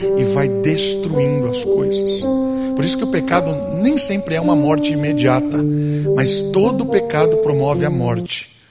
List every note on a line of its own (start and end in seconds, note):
0.00 1.10 G3
1.12 1.65 B3
1.65 2.20 G3
2.21 3.31 C4
3.33 4.40 C#4
4.40 5.49 D4
5.49 6.03 D3
6.03 6.58 G3
6.62 6.88 C4
6.88 7.15 A#3
7.15 7.70 A3
7.73 8.26 F3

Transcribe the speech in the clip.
e vai destruindo as coisas. Por isso que o pecado nem sempre é uma morte imediata, mas todo pecado promove a morte.